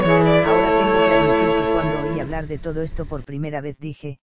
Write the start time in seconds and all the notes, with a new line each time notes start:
0.00 E3 E4 G#4 C#5
0.25 D5
0.44 A3 A4 C#5